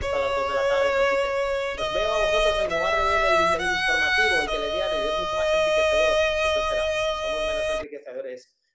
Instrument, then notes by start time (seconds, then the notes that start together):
violin
0.01 C#5
1.77 D#5
2.69 E5
3.58 F#5
4.47 D#5